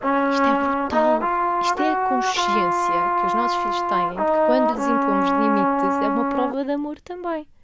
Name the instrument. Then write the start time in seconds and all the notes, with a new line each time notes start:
trombone
0.02 C#4
0.91 D#4
1.21 F4
1.77 F#4
2.36 F4
4.18 D#4
4.76 C#4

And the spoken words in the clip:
Isto é brutal. Isto é a consciência que os nossos filhos têm de que quando lhes impomos limites é uma prova de amor também.